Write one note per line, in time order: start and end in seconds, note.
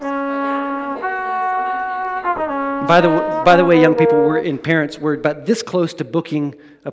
0.00 0.98 C#4
1.02 2.24 F#4
2.24 2.36 F4
2.37 2.48 D#4
2.48 2.97 C#4
2.98 3.47 D#4
3.48 3.70 C#4
3.70 3.94 B3
3.94 4.43 A#3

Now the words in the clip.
vor Jahren Camp vor. By the, by the way, young people, we're in parents, we're about this close to booking a